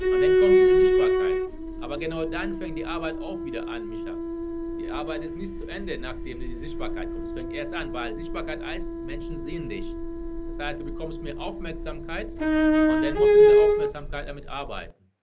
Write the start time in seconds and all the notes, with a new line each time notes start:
0.00 F#4
1.46 E4
12.39 D#4
13.14 G#4